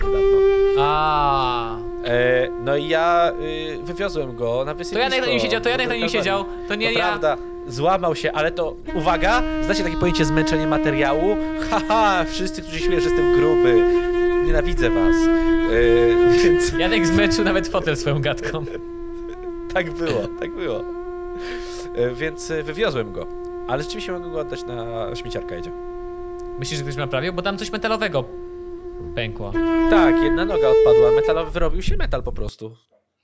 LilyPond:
\new Staff \with { instrumentName = "viola" } { \time 4/4 \tempo 4 = 61 g'4 f'2.~ | f'1~ | f'4 dis'2.~ | dis'4 f'2 e'4 |
f'4 e'4 f'2~ | f'1~ | f'1~ | f'2 e'4 a'4 | }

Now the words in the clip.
niedawno. A, E, no i ja y, wywiozłem go na to wysypisko. Janek na nim siedział, to Janek na nim siedział. To nie to ja. prawda, złamał się, ale to uwaga, znacie takie pojęcie zmęczenie materiału? Haha, wszyscy, którzy śmieją, że jestem gruby. Nienawidzę was. E, więc Janek zmęczył nawet fotel swoją gadką. tak było, tak było. E, więc e, wywiozłem go. Ale rzeczywiście mogę go oddać na śmieciarkę jedzie. Myślisz, że ktoś naprawił? Bo tam coś metalowego pękło. Tak, jedna noga odpadła, metalowy wyrobił się metal po prostu.